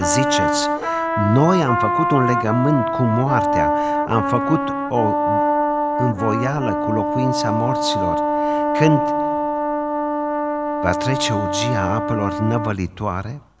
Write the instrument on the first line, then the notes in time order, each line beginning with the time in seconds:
trombone
0.00 D4
0.82 E4
1.67 F4
2.45 E4
3.26 D4
4.12 C#4
4.93 D4
6.15 C#4
6.59 D4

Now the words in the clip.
ziceți, noi am făcut un legământ cu moartea, am făcut o învoială cu locuința morților, când va trece urgia apelor năvălitoare,